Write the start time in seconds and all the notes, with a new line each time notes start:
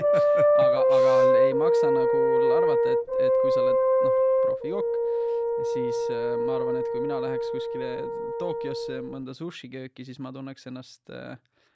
0.00 D5
0.76 C5
1.51 A#4
3.07 C5
4.60 A#4